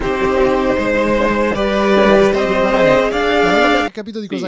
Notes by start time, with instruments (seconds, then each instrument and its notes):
0.00 cello C4, viola D#4, violin G4 C5
0.78 cello G#3, violin C5
1.54 cello G3, viola G4, violin B4 D5
2.33 cello C4, violin C5 D#5
2.73 viola G#4
3.10 cello D4, violin D5 F5